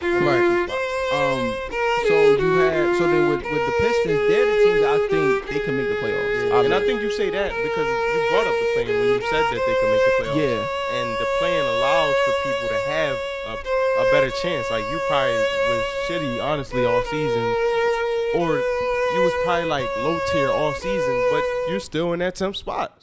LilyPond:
\new Staff \with { instrumentName = "violin" } { \time 4/4 \tempo 4 = 88 f'4 c''4. ais'8 gis'8 fis'8 | f'4 ais'4 gis'4. g'8 | gis'2. ais'4~ | ais'4 gis'8 ais'8 c''4 cis''4~ |
cis''1 | c''4 cis''2.~ | cis''8 b'8 ais'2 b'4~ | b'4 cis''4. b'4. | }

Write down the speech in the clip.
One Right. of the two spots. Um. So you have so then with with the Pistons, they're the team that I think they can make the playoffs. Yeah, I and I think you say that because you brought up the plan when you said that they could make the playoffs. Yeah. and the plan allows for people to have a a better chance. Like you probably was shitty, honestly, all season, or you was probably like low tier all season, but you're still in that 10th spot,